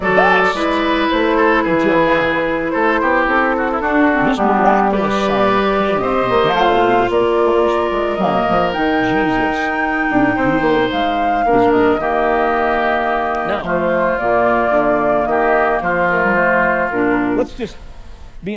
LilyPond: <<
  \new Staff \with { instrumentName = "flute" } { \time 4/4 \tempo 4 = 110 d''2 c''4 b'4~ | b'4 c''4 a'2 | g'4 d''2 dis''4 | f''4 d''2 dis''4 |
g''1 | f''4. dis''2~ dis''8~ | dis''4 c''4 d''2 | dis''4 c''8 ais'8 c''4 ais'4 | }
  \new Staff \with { instrumentName = "oboe" } { \time 4/4 a'4 b'4. a'8 gis'4~ | gis'4 a'8 g'4 fis'16 e'16 fis'4 | d'4 b'2 c''4~ | c''4 ais'2.~ |
ais'2. c''4~ | c''4 ais'4 g'2~ | g'4 f'2. | g'4 f'2. | }
  \new Staff \with { instrumentName = "clarinet" } { \time 4/4 fis'4 e'2.~ | e'2. d'8 c'8 | b4 g'2. | f'2. ais4 |
dis'1~ | dis'4 d'4 ais2~ | ais4 a4 ais2~ | ais4. a16 g16 a4 d'4 | }
  \new Staff \with { instrumentName = "bassoon" } { \time 4/4 fis4 gis4 a4 e4~ | e4 a8 b8 c'4 d'4 | g2. c'8 ais8 | a4 ais4. gis8 fis8 f8 |
dis4 dis'4. d'8 c'8 ais8 | gis4 ais4 dis2~ | dis4 f4 ais,4 d4 | dis4 f2 ais,4 | }
>>